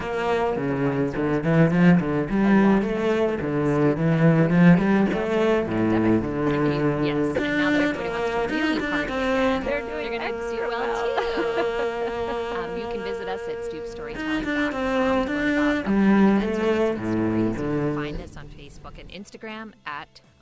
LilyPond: \new Staff \with { instrumentName = "cello" } { \time 4/4 \tempo 4 = 106 ais4 cis4 d8 e8 f8 d8 | g4 a4 d4 e4 | f8 g8 a4 a,4 d4~ | d4 d'4 ais4 dis'8 d'8 |
c'4 ais2.~ | ais1~ | ais4 dis'8 d'8 c'4 d'4 | g4 a4 a,4 d4 | }